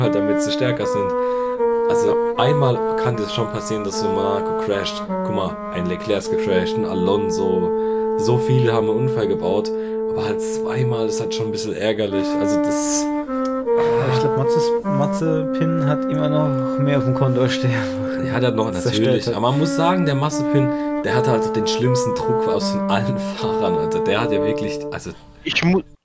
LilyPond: \new Staff \with { instrumentName = "bassoon" } { \time 4/4 \tempo 4 = 77 d'4 b4 ais4 b8 a8 | gis4 a4 gis8 fis8 gis4 | a1~ | a2.~ a8 d'8~ |
d'4 c'8 ais8 a8 ais8 g8 c'8~ | c'1~ | c'4 cis'4 d'4 a4 | b8 a8 g4 a4 d4 | }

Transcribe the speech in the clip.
halt, damit sie stärker sind. Also einmal kann das schon passieren, dass so Monaco crasht. Guck mal, ein Leclerc ist gecrashed, ein Alonso. So viele haben einen Unfall gebaut. Aber halt zweimal ist halt schon ein bisschen ärgerlich. Also das. Aber ich glaube, Matze, Matze Pin hat immer noch mehr auf dem Konto stehen. Ja, hat er noch, natürlich. hat. Aber man muss sagen, der Massepin, der hatte halt auch den schlimmsten Druck aus von allen Fahrern, Alter. Der hat ja wirklich, also, Ich, mu